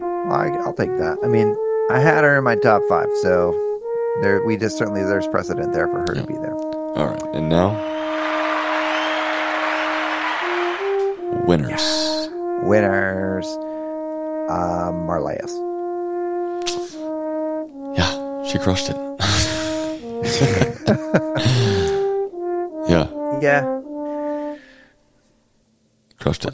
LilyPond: \new Staff \with { instrumentName = "horn" } { \time 4/4 \tempo 4 = 78 f'4 fis'8 gis'8 a'4 gis'4~ | gis'4 ais'4 dis'4 f'4 | dis'1~ | dis'4. f'8 g'8 f'8 dis'4 |
f'4 dis'2. | f'2 dis'4 cis'4~ | cis'4 dis'4 ais4 dis'4 | g'4 f'8 dis'8 d'8 c'8 d'4 | }